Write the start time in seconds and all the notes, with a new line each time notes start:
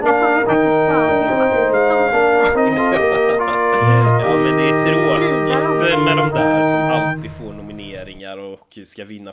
0.00 A#3 D4 A#4 F5
0.46 D#3 D#4 G5
0.87 D#4
1.08 D4
1.28 C4 C5
1.51 A#3
1.70 G#3 F5
2.11 A#3 D4 A#4
2.54 C4 D#4 D#5
2.76 F4 A4
2.94 A#3 G4 A#4
3.38 F4 D5
3.80 A#2
4.03 D#5
4.22 D#3 G4
5.89 D3 F4 F5
6.31 D#3 D#4 G5